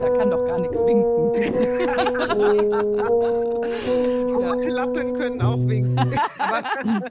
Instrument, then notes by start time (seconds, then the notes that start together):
tuba
0.00 B3
0.73 A#3
1.52 B3
2.29 G#3
3.05 A#3
3.84 B3
5.40 B2